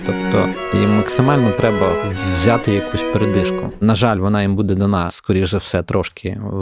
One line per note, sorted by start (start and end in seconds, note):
0.00 0.53 F#3
0.00 0.54 C#4
0.00 0.53 A#4
0.00 0.55 F#5
0.53 1.07 A#3
0.53 1.57 F#4
0.53 1.06 C#5
0.53 1.08 E5
1.08 1.58 B3
1.08 2.13 B4
1.08 1.59 D#5
1.57 2.10 G#3
1.57 2.10 G#4
1.57 2.12 E5
2.12 2.65 A#3
2.12 2.61 C#4
2.12 2.65 C#5
2.12 2.64 F#5
2.61 3.17 B3
2.61 2.87 D#4
2.61 3.70 B4
2.61 3.17 D#5
2.92 3.18 E4
3.17 3.70 F#3
3.17 3.71 F#4
3.17 3.70 C#5